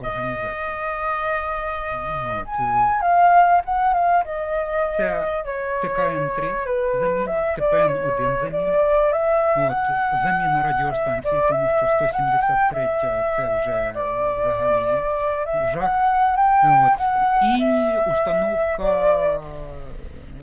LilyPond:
\new Staff \with { instrumentName = "flute" } { \time 4/4 \tempo 4 = 99 dis''1 | gis''4 f''4 fis''8 f''8 dis''4~ | dis''4 cis''2 b'4 | e''8 d''8 cis''4 d''4 e''4 |
fis''2 e''8 d''8 e''4 | fis''8 g''8 e''2 d''4~ | d''4. e''8 fis''4 g''4 | fis''4 e''2 d''4 | }